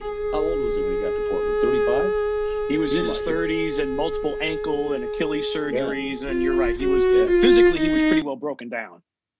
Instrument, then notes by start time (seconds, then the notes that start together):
viola
0.00 G#4
6.28 F4
6.80 F#4
7.27 F4
7.75 D#4